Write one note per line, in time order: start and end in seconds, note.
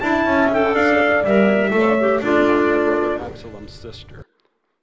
0.00 0.25 D4
0.00 0.49 E4
0.00 0.73 E5
0.00 0.49 A5
0.25 0.73 C#4
0.51 1.25 A4
0.51 0.75 G5
0.73 1.23 D4
0.73 1.71 D5
0.73 1.24 F5
1.24 1.70 G3
1.24 1.71 A#4
1.24 2.23 E5
1.70 2.19 A3
1.70 1.96 A4
1.70 2.23 C#5
1.99 2.22 G4
2.21 3.19 D4
2.21 3.21 F4
2.21 3.21 A4
2.21 3.22 D5